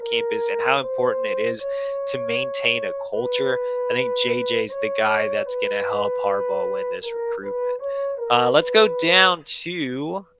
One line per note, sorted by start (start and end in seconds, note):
0.00 0.78 A#4
0.80 1.58 C5
1.58 3.12 C#5
3.12 4.68 B4
4.68 5.45 C#5
5.45 7.01 B4
7.02 7.41 A#4
7.42 7.79 B4
7.79 8.17 C#5
8.17 8.56 A#4
8.58 9.36 B4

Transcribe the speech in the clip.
campus, and how important it is to maintain a culture. I think JJ's the guy that's going to help Harbaugh win this recruitment. Uh, let's go down to